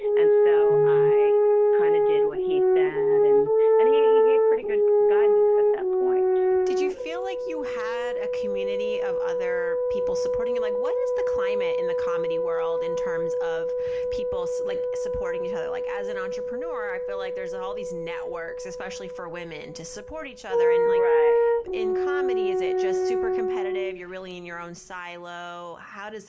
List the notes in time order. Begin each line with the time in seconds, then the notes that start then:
0.00 G#4
2.33 F#4
2.93 G#4
3.46 A4
4.63 G#4
5.78 F#4
6.96 B4
20.50 A#4
21.66 F#4